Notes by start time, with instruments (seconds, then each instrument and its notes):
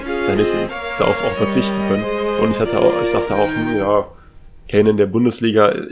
0.00 cello C#4, viola F4, violin F5
0.06 violin G#4
0.35 cello C4, violin D#5
0.68 cello A#3, viola A#4, violin C#5 F5
1.35 cello G3, violin D#5
1.98 cello G#3, viola G#4, violin C5
2.63 cello A#3, viola F4, violin A#4 D5
3.28 cello D#3, viola D#4, violin G5